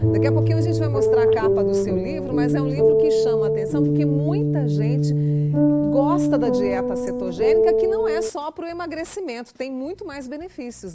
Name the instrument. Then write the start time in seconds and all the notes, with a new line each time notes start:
tuba
0.00 A2
0.92 A3
1.41 G3
1.88 F#3
2.30 D3
2.77 A3
3.69 D3
5.53 D4
6.44 B3
7.38 A3